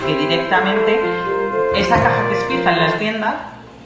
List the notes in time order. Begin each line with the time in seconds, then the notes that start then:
0.00 C4 E4 G4 C5
0.53 A3 A4
0.99 F3 F4
1.24 G3 A#4
1.49 A3 C5
1.76 F3
1.98 A#3 D5
2.24 A#4
2.49 F3 C5
2.75 A4